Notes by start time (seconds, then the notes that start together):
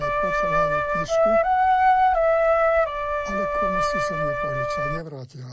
0.00 D5
1.07 E5
1.43 F#5
2.14 E5
2.85 D5